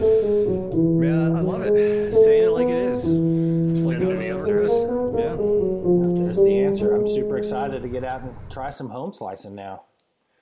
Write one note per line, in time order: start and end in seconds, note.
0.00 0.22 A3
0.22 0.45 G#3
0.47 0.71 F#3
0.73 1.40 E3
1.40 1.63 F#3
1.63 2.10 G#3
2.12 2.55 A3
2.55 3.02 B3
3.02 3.96 E3
3.99 4.44 F#3
4.44 4.67 G#3
4.67 4.88 A#3
4.88 5.11 B3
5.13 5.37 A#3
5.38 5.59 G#3
5.59 5.83 F#3
5.84 6.31 F3
6.36 6.78 G3
6.78 7.72 G#3